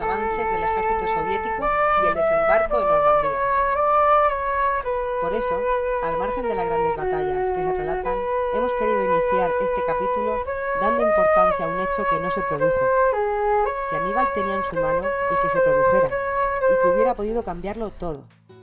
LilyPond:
\new Staff \with { instrumentName = "flute" } { \time 4/4 \tempo 4 = 112 a'2. d''4 | e''4 d''4 cis''4 d''4 | cis''4 b'2. | ais'4 fis'2 b'4~ |
b'2.~ b'8 cis''8~ | cis''8 dis''4 cis''2 c''8~ | c''8 gis'4 cis''2 c''8 | cis''4 c''4 cis''4 c''4 | }